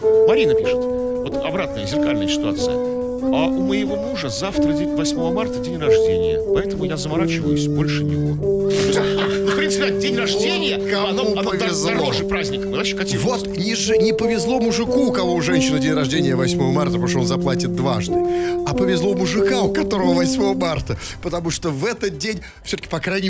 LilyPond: \new Staff \with { instrumentName = "tuba" } { \time 4/4 \tempo 4 = 93 a4 b4 cis'4 d'4 | b4 c'4 cis'4 d'4 | b4 a4 g8 fis8 e8 d8~ | d4 g2.~ |
g1~ | g4. a8 ais4 b4 | c'4 f2. | f'4 b4 g4 c'4 | }